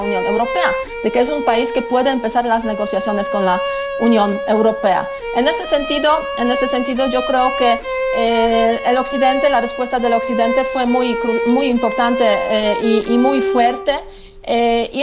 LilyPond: \new Staff \with { instrumentName = "violin" } { \time 4/4 \tempo 4 = 138 ais'4 c''4 ais'2~ | ais'2 cis''2~ | cis''1 | ais'4 dis''4 cis''2 |
dis''4 cis''4 c''4 ais'8 c''8 | cis''2. c''4~ | c''4 ais'2 c''4~ | c''4 ais'8 gis'8 g'2 | }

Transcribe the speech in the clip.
Unión Europea, de que es un país que puede empezar las negociaciones con la Unión Europea. En ese sentido, en ese sentido yo creo que eh, el Occidente, la respuesta del Occidente fue muy, muy importante eh, y, muy fuerte. Eh, y